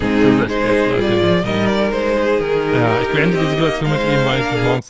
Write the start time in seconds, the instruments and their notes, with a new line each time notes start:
0.00 cello G#2, viola C4, violin D#4 G#4
0.47 cello G#3, viola D#4, violin G#4 C5
0.95 cello G3, viola F4, violin D5
1.22 cello F3
1.44 cello G3, viola D#4, violin A#4 D#5
1.66 violin D5
1.91 cello G#3, violin C5
2.14 violin G#4
2.39 cello D#3, violin A#4
2.86 cello D#4, violin G4
3.12 cello C#4
3.32 cello C4, violin D#5
3.60 cello A#3
3.84 cello G#3, violin C5 F5
4.31 cello A#3, viola D4, violin A#4
4.54 violin G#4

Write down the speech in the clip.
wirklich, das ist echt Gaslighting. Ja. Ja, ich beende die Situation mit ihm, weil ich mich morgens